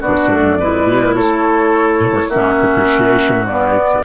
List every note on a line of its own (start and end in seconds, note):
0.00 0.29 B3
0.00 0.60 D4
0.00 0.58 F#4
0.00 1.14 D5
0.29 0.58 A3
0.59 1.16 G#3
0.59 2.32 E4
0.59 1.16 B4
1.14 2.28 A3
1.14 2.29 A4
1.14 2.30 C#5
2.28 3.43 A#3
2.28 3.47 C#4
2.28 4.02 F#4
2.28 3.45 E5
3.47 4.03 B3
3.47 4.03 D5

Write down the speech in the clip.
for a certain number of years, Yep. or stock appreciation rights or